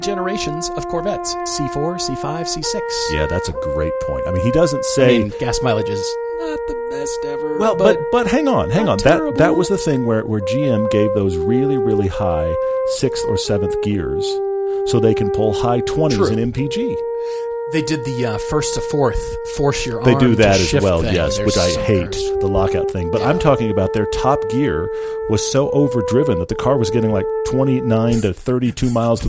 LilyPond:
\new Staff \with { instrumentName = "horn" } { \time 4/4 \tempo 4 = 68 f'2. ais'4 | c''2 ais'2~ | ais'2.~ ais'8. c''16~ | c''8. g'4 c''4 ais'8 gis'8 g'16~ |
g'2~ g'8. ais'4~ ais'16~ | ais'1 | c''4 g'4 a'2~ | a'4 b'4 a'2 | }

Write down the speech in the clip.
generations of Corvettes C4, C5, C6. Yeah, that's a great point. I mean, he doesn't I say. mean, gas mileage is not the best ever. well, but but hang on, hang on. not That that was the thing where where GM gave those really really high sixth or seventh gears, so they can pull high twenties in MPG. They did the uh, first to fourth force your They do that as well, thing. yes, There's which I hate cars- the lockout thing. But I'm talking about their top gear was so overdriven that the car was getting like 29 to 32 miles to